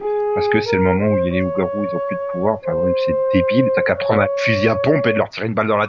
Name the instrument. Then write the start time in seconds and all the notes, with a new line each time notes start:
horn
0.00 G#4
0.65 A#4
0.99 C5
1.30 C#5
2.63 C5
3.94 C#5